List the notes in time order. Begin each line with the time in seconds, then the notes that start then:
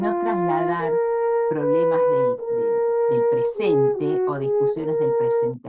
0.00 F4
0.79 A#4
1.58 B4
2.38 A#4
3.55 G#4
3.94 F#4
4.35 G#4
4.75 A#4